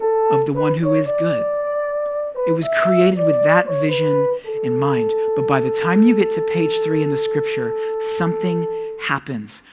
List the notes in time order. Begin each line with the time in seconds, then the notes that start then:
0.00 A4
0.54 B4
0.82 C#5
1.05 D5
2.35 B4
2.62 E5
3.15 D5
3.66 C#5
3.88 B4
4.44 A4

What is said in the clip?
of the one who is good. It was created with that vision in mind. But by the time you get to page three in the scripture, something happens.